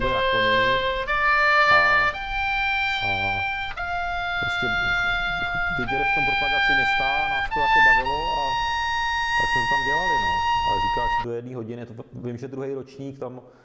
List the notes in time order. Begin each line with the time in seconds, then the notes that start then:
0.00 C5
1.06 D5
2.13 G5
3.76 F5
5.87 G5
7.50 A5
8.04 A#5